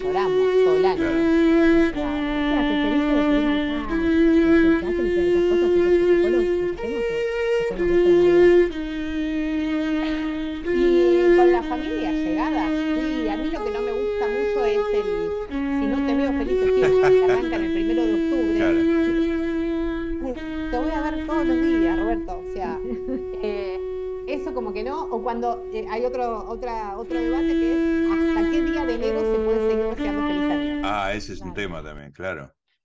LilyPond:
\new Staff \with { instrumentName = "viola" } { \time 4/4 \tempo 4 = 62 fis'4 e'4 d'2 | e'4 f'2 ais'4 | f'4 dis'2 f'4 | dis'2 gis'2 |
cis'4 fis'4 e'2~ | e'4 dis'4 e'4 fis'4~ | fis'1 | e'2 a4 d'4 | }